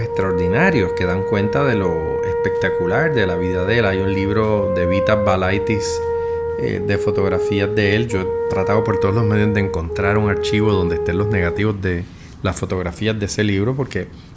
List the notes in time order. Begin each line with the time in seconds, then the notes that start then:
0.00 A#4
4.49 C5
5.39 A#4
6.76 G#4
8.09 A#4
9.86 G#4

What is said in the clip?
extraordinarios que dan cuenta de lo espectacular de la vida de él. Hay un libro de Vitas Balaitis eh, de fotografías de él. Yo he tratado por todos los medios de encontrar un archivo donde estén los negativos de las fotografías de ese libro porque